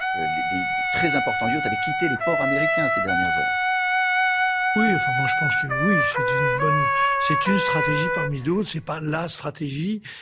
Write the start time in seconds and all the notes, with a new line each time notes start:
0.00 F#5
2.19 E5
3.07 F#5
5.69 D5
6.14 B4
6.58 C#5
7.45 B4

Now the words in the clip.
des, des très importants yachts avaient quitté les ports américains ces dernières heures. Oui, enfin moi je pense que oui, c'est une bonne, c'est une stratégie parmi d'autres. C'est pas la stratégie,